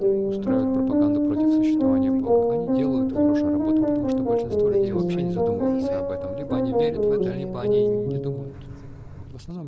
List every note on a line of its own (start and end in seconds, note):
0.00 0.45 G3
0.46 0.90 C4
0.90 1.35 D4
1.35 1.79 D#4
1.79 2.24 C4
2.26 2.67 A#3
2.67 3.12 C4
3.15 3.59 D4
3.59 3.81 D#4
3.81 4.03 D4
4.03 4.25 C4
4.25 4.48 A#3
4.50 4.70 G#3
4.70 4.93 G3
4.93 5.36 F3
5.36 5.58 A#3
5.59 5.81 C4
5.81 6.48 C#4
6.49 6.71 C4
6.71 6.94 A#3
6.96 7.17 G#3
7.17 7.61 F#3
7.61 8.06 G#3
8.06 8.50 C#3